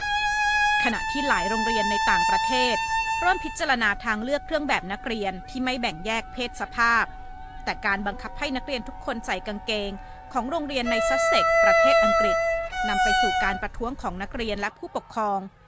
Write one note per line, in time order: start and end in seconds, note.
0.00 0.92 G#5
0.94 3.67 A5
3.67 10.82 F#5
10.85 12.69 E5
12.71 13.63 F#5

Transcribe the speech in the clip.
ขณะที่หลายโรงเรียนในต่างประเทศเริ่มพิจารณาทางเลือกเครื่องแบบนักเรียนที่ไม่แบ่งแยกเพศสภาพแต่การบังคับให้นักเรียนทุกคนใส่กางเกงของโรงเรียนในซัสเซ็กประเทศอังกฤษนำไปสู่การประท้วงของนักเรียนและผู้ปกครอง